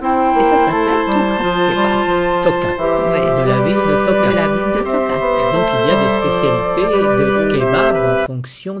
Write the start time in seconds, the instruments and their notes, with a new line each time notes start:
0.00 bassoon C4, clarinet E4, oboe C5, flute G5
0.33 bassoon A#3
0.70 bassoon A3, flute A5
1.06 bassoon G3
1.39 bassoon F3, clarinet F4
1.74 bassoon G3
2.05 bassoon F3
2.77 bassoon E3, clarinet G4, flute E5
3.13 bassoon F3
3.45 bassoon G3, oboe B4, flute D5
4.83 bassoon C4, oboe C5, flute E5
5.19 bassoon B3
5.52 bassoon A3, clarinet A4
5.88 bassoon G3
6.20 bassoon F3, flute D5
6.90 bassoon G3, clarinet G4, oboe B4
7.58 bassoon C3, oboe C5, flute E5
7.93 oboe B4